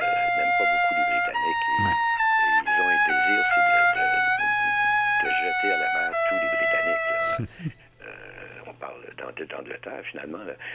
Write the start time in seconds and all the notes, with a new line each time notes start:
0.00 F5
1.33 A#5
2.17 A5
2.65 G#5
3.09 F#5
3.50 F5
3.94 F#5
4.38 G#5
5.24 F#5
6.11 E5